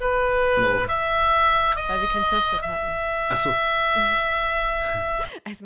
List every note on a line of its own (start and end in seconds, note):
0.00 0.87 B4
0.87 1.75 E5
1.75 2.61 D#5
2.61 5.26 E5